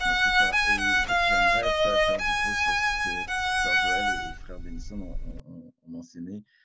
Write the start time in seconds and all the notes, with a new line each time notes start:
0.00 F#5
0.52 G#5
0.78 F#5
1.08 F5
1.62 D#5
2.19 G#5
3.27 F#5